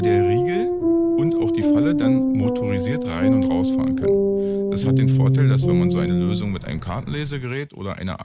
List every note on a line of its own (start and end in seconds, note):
0.00 0.80 F4
0.80 1.60 E4
1.60 2.00 D4
2.00 2.40 C4
2.40 3.19 B3
3.19 3.99 C4
4.01 4.81 G3
4.81 5.61 C3
5.62 6.42 F3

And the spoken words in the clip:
der Riegel und auch die Falle dann motorisiert rein und rausfahren können. Das hat den Vorteil, dass wenn man so eine Lösung mit einem Kartenlesegerät oder einer